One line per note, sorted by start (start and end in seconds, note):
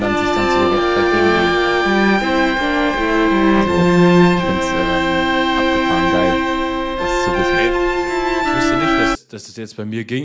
0.00 0.36 D4
0.00 2.20 F4
0.00 2.20 D5
0.00 0.75 A5
0.36 0.72 C4
0.74 1.11 A#3
0.74 3.67 G5
1.11 1.47 A3
1.48 1.84 A#3
1.84 2.20 G3
2.20 2.57 C4
2.20 2.57 E4
2.20 8.43 C5
2.57 2.94 A#3
2.57 2.96 D4
2.95 3.30 A3
2.95 3.67 E4
3.30 3.67 G3
3.67 4.40 F3
3.67 4.40 F4
3.67 4.39 A5
4.39 6.97 C4
4.39 6.97 E4
4.39 6.95 G5
6.97 8.07 F4
6.97 8.44 F4
6.97 7.34 A5
7.34 7.70 G5
7.73 8.79 A5
8.08 8.44 E4
8.44 8.79 D4
8.44 9.15 E4
8.44 9.15 E5
8.79 9.15 C#4
8.79 9.15 G5